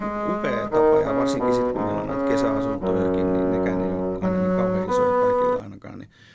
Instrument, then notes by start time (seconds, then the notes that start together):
bassoon
0.00 G#3
0.70 D#3
1.03 C#3
1.38 B2
1.74 G#2
2.07 C#3
2.80 F#2
4.21 F#3
4.86 B3